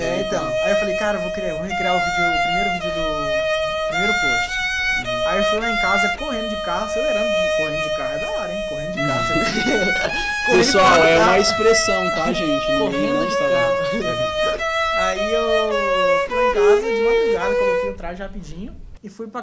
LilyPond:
\new Staff \with { instrumentName = "violin" } { \time 4/4 \tempo 4 = 107 dis''2. f''4~ | f''4 dis''2 f''4 | fis''4 dis''4 f''4 dis''4~ | dis''1 |
e''4 fis''4 gis''4 fis''4 | e''2 dis''4 cis''4~ | cis''4 dis''4 e''4 dis''4 | cis''4 b'8 gis'8 ais'4 b'4 | }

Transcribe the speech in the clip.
É, né? então. Aí eu falei, cara, eu vou, criar, vou recriar o vídeo, o primeiro vídeo do primeiro post. Uhum. Aí eu fui lá em casa correndo de carro, acelerando. Correndo de carro é da hora, hein? Correndo de carro. Você. Correndo de Pessoal, é uma expressão, tá, gente? Ninguém Correndo não de estava... carro. Aí eu fui lá em casa de madrugada, coloquei o traje rapidinho e fui pra